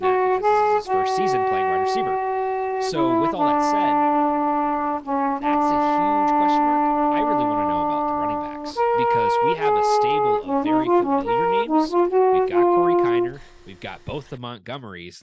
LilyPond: \new Staff \with { instrumentName = "saxophone" } { \time 4/4 \tempo 4 = 144 fis'4 gis'4 fis'2~ | fis'2. e'4 | d'1 | cis'4 d'2.~ |
d'1~ | d'4 ais'2 gis'4~ | gis'4 cis'8 dis'8 f'8 cis'8 ais'4 | dis'8 f'8 fis'4 f'2 | }